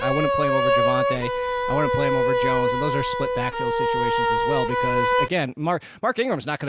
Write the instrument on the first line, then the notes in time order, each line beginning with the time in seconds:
violin
0.00 C#5
1.20 B4
3.51 A#4
4.69 B4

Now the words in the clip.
I wouldn't play him over Javonte. I wouldn't play him over Jones. And those are split backfield situations as well, because again, Mark Mark Ingram's not going